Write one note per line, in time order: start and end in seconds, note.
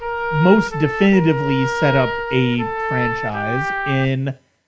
0.00 0.70 A#4
0.70 1.07 A4
1.11 2.58 A#4
2.58 3.32 A4
3.32 4.06 G4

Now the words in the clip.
most definitively set up a franchise in